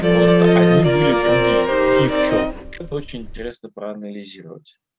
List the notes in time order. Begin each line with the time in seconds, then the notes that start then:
0.00 F3 F4 A4 D5
0.44 D#5
0.83 A#3 A#4 D5
1.27 C4
1.66 D#4 G4 C5
2.09 C4 D#4 D5
2.29 D#5